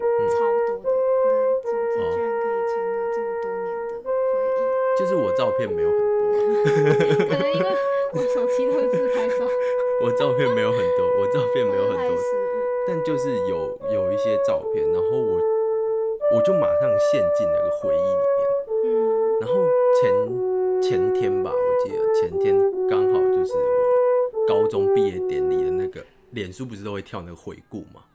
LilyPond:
\new Staff \with { instrumentName = "horn" } { \time 4/4 \tempo 4 = 74 ais'4 c''4 ais'2~ | ais'4 c''2 gis'4~ | gis'4 cis''4 b'2~ | b'1~ |
b'4 cis''4 a'2 | d''2 cis''4 a'4 | b'4 fis'4. b'8 a'8 g'8 | fis'4 b'4 a'8 g'8 fis'4 | }